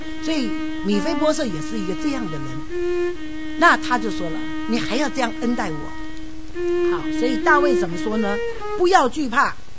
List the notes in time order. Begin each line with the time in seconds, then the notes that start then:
0.00 D#4
0.90 D4
1.33 D#4
2.70 F4
3.15 D#4
6.54 F4
6.99 D#4
7.42 F4
7.91 D#4
8.11 A#4
8.60 G#4